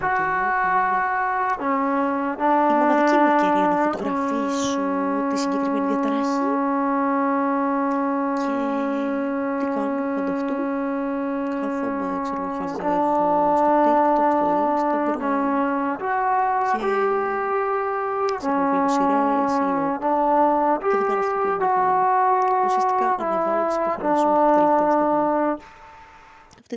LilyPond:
\new Staff \with { instrumentName = "trombone" } { \time 4/4 \tempo 4 = 75 fis'2 cis'4 d'4~ | d'4 cis'2.~ | cis'1~ | cis'1 |
d'2. cis'4 | fis'4 g'2 cis'4~ | cis'4 d'4 g'4 fis'4~ | fis'4 e'4 d'2 | }